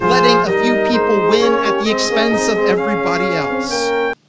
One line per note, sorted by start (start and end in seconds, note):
0.00 0.44 F3
0.00 0.48 F4
0.00 0.45 G#4
0.00 0.46 C5
0.45 0.92 G3
0.45 1.39 D#4
0.45 1.14 A#4
0.45 0.92 D#5
0.92 1.38 G#3
0.92 1.39 C5
1.15 1.61 G#4
1.39 1.84 A#3
1.39 1.85 C#4
1.39 1.85 C#5
1.64 1.84 G4
1.84 2.07 G#3
1.84 2.11 C4
1.84 3.69 G#4
1.84 2.76 D#5
2.09 2.32 A#3
2.09 2.31 C#4
2.31 2.53 C4
2.31 2.54 D#4
2.53 2.76 G#3
2.53 2.76 C4
2.76 3.45 C#4
2.76 4.13 C#4
2.76 3.69 F5
3.49 3.69 C4
3.69 4.13 A#3
3.69 4.13 A#4
3.69 4.13 G5